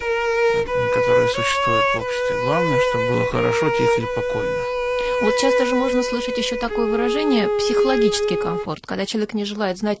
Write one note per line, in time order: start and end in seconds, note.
0.00 0.65 A#4
0.66 1.33 B4
1.33 1.99 C#5
1.99 3.32 B4
3.34 4.00 A#4
4.00 6.67 B4
6.68 8.65 G#4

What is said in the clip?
э, которые существуют в обществе. Главное, чтобы было хорошо, тихо и покойно. Вот часто же можно слышать еще такое выражение психологический комфорт, когда человек не желает знать